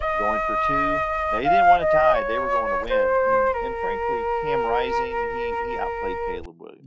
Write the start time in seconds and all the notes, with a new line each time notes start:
0.00 D#5
1.43 F5
1.79 D#5
2.14 C#5
2.89 C5
3.53 A#4